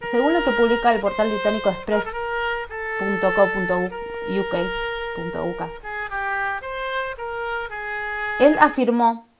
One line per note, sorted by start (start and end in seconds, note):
0.01 1.04 A#4
1.04 1.85 C5
1.90 2.03 A#4
2.05 2.12 A4
2.12 2.66 A#4
2.69 3.90 A4
3.90 5.79 A#4
5.83 6.10 G#4
6.10 6.61 G4
6.61 7.15 C5
7.17 7.69 A#4
7.69 8.77 G#4